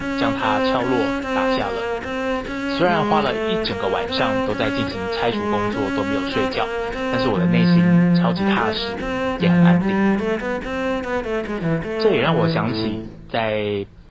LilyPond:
\new Staff \with { instrumentName = "cello" } { \time 4/4 \tempo 4 = 147 cis'4 c'4 cis'4 c'4 | ais4 c'4 cis'4 gis4 | a4 ais4 c'4 cis'4 | ais4 gis4 cis'4. c'8 |
ais4 c'4 f2~ | f8 g8 a8 ais8 c'4 f4 | g4 a8 b8 c'4 b8 a8 | gis8 e8 a4 e4 a,4 | }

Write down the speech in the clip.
将它敲落打下了。虽然花了一整个晚上都在进行拆除工作，都没有睡觉，但是我的内心超级踏实，也很安定。这也让我想起。在